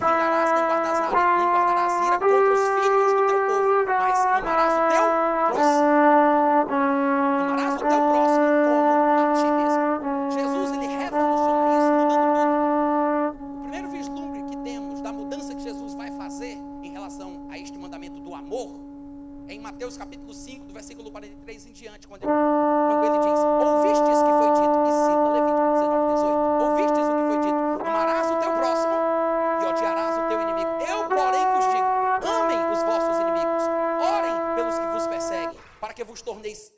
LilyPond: \new Staff \with { instrumentName = "trombone" } { \time 4/4 \tempo 4 = 54 e'4 f'4 g'4. fis'8 | e'4 d'4 cis'4 d'4~ | d'4 cis'4 d'2 | cis'1~ |
cis'1 | d'1~ | d'4 e'2. | fis'4 e'2. | }